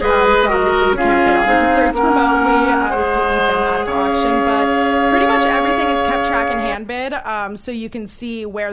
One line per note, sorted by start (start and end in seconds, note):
0.00 0.92 G#3
0.00 0.47 G#4
0.00 0.49 B4
0.00 0.94 D#5
0.48 0.96 F#4
0.48 0.96 A#4
0.92 1.40 C#4
0.92 1.44 F4
0.92 1.93 G#4
0.92 1.94 F5
1.44 1.92 C4
1.44 1.93 D#4
1.92 2.89 A#3
1.92 2.91 C#4
1.92 2.90 A#4
1.92 3.87 F#5
2.90 3.86 G#3
2.90 6.75 G#4
2.90 3.85 C5
3.85 6.75 C#4
3.85 6.75 C#5
3.85 6.75 F5